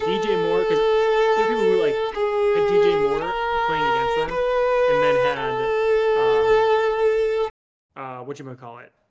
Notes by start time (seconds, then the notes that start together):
0.00 A4
2.14 G#4
3.21 A#4
4.29 B4
5.36 A4